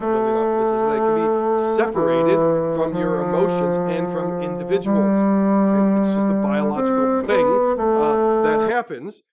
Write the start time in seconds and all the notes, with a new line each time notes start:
0.00 A3
1.94 E3
2.90 F3
4.84 G3
6.74 C4
7.28 B3
7.76 A3